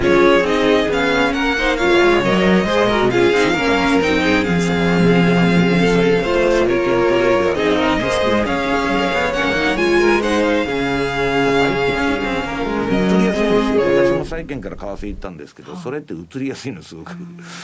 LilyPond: <<
  \new Staff \with { instrumentName = "violin" } { \time 4/4 \tempo 4 = 135 cis''4 dis''4 f''4 fis''4 | f''4 dis''2 f''4~ | f''4 g''4 f''2~ | f''2. cis''4~ |
cis''4 dis''2 f''4~ | f''4 fis''4 gis''4 fis''8 f''8~ | f''1~ | f''4 dis''2 cis''4 | }
  \new Staff \with { instrumentName = "violin" } { \time 4/4 gis'2. ais'8 c''8 | cis''2 c''8 ais'8 gis'4 | ais'4. gis'2~ gis'8~ | gis'4 a'4 c''4 ais'4~ |
ais'4 gis'8 ais'8 c''4 cis''4~ | cis''2~ cis''8 ais'8 c''4 | gis'1 | ais'2 gis'2 | }
  \new Staff \with { instrumentName = "viola" } { \time 4/4 f'4 dis'4 cis'4. dis'8 | f'4 ais'4 gis'8 fis'8 f'8 dis'8 | cis'4 dis'4 c'2~ | c'2 f'2~ |
f'4 dis'4 gis'2~ | gis'4 cis'8 dis'8 f'4 dis'4 | cis'1~ | cis'2 c'4 f'4 | }
  \new Staff \with { instrumentName = "cello" } { \time 4/4 cis'4 c'4 b4 ais4~ | ais8 gis8 fis4 gis4 cis'8 c'8 | ais4 c'4 f2~ | f2 a4 ais4~ |
ais4 c'4 ais8 gis8 cis'4~ | cis'8 b8 ais4 gis2 | cis2. cis'8 c'8 | ais8 gis8 fis4 gis4 cis4 | }
>>